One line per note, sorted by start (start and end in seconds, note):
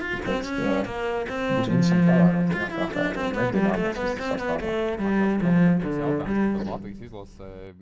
0.00 0.21 F4
0.25 0.43 C4
0.43 0.84 C#4
0.84 1.26 A#3
1.28 1.68 C4
1.68 2.51 F3
2.52 2.70 F4
2.70 2.91 E4
2.93 3.14 D4
3.14 3.34 C4
3.34 3.53 B3
3.53 3.74 G3
3.74 3.95 A3
3.95 4.16 B3
4.19 4.38 C4
4.38 4.59 B3
4.60 4.98 A3
4.98 5.40 G3
5.40 5.82 F3
5.83 6.24 D3
6.25 6.66 G3